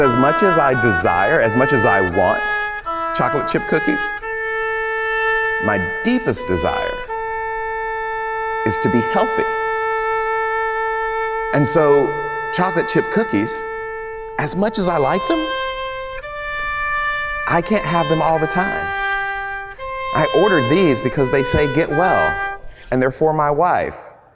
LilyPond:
\new Staff \with { instrumentName = "oboe" } { \time 4/4 \tempo 4 = 85 e'4 fis'8 gis'8 a'4 gis'4 | e'4 gis'4 a'2~ | a'4 b'4 a'2~ | a'1~ |
a'1~ | a'4 c''2 d''4~ | d''4 c''4 g'2 | c''2 b'4 g'4 | }